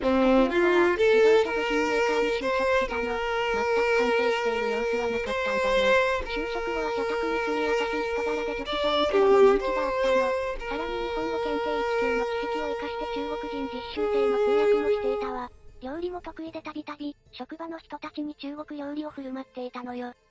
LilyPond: \new Staff \with { instrumentName = "violin" } { \time 4/4 \tempo 4 = 125 c'4 f'4 a'4 ais'4~ | ais'4 c''4 ais'2~ | ais'2. c''4~ | c''4 ais'2.~ |
ais'2 d''4 g'4 | c''2 ais'2~ | ais'1~ | ais'4 gis'2. | }